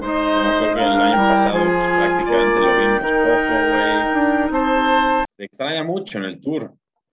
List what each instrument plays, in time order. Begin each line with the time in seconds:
0.00 bassoon G#3, clarinet D#4, oboe C5, flute D#5
0.75 clarinet D4, oboe A#4, flute F5
1.11 bassoon G3, clarinet E4, flute G5
1.50 bassoon F3, clarinet F4, oboe G#4, flute G#5
2.25 bassoon A#3, oboe D5
2.62 flute G5
3.00 bassoon D#3, clarinet D#4, oboe A#4
3.77 bassoon D#4
4.13 bassoon D4
4.50 bassoon C4, oboe C5, flute A5